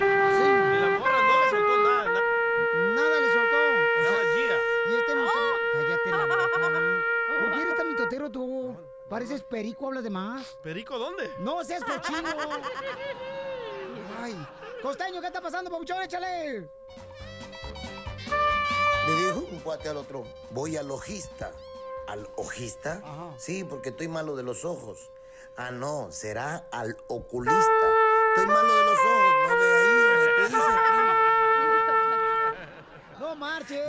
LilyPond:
\new Staff \with { instrumentName = "trumpet" } { \time 4/4 \tempo 4 = 59 g'4 c''8 gis'8 ais'2~ | ais'1 | c''1~ | c''1~ |
c''2 d''4 c''4~ | c''1~ | c''2. a'4 | d''8 c''8 ais'4 a'2 | }